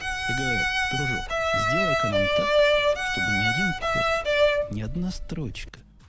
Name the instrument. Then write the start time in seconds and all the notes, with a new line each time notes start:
violin
0.00 F#5
1.29 E5
2.12 D5
2.95 F#5
3.81 E5
4.25 D5